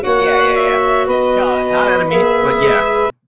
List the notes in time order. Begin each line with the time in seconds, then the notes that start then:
0.00 A#3 F#4 C#5 F#5
0.55 E5
1.06 B3 B4 D#5
2.09 A#3 G#4 E5
2.59 G#3